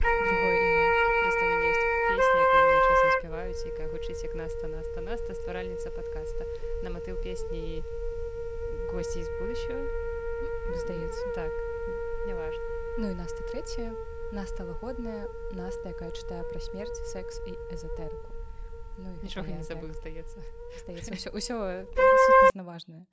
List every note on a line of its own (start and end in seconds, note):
0.03 2.17 A#4
2.17 3.21 C5
3.21 21.96 A#4
21.97 22.50 C5